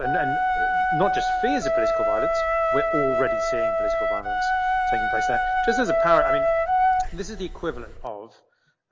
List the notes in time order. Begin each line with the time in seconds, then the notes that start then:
0.00 F#5
1.61 E5
4.22 F#5
5.86 E5
6.65 F#5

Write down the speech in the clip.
And, and not just fears of political violence, we're already seeing political violence taking place there. Just as a power, I mean, this is the equivalent of,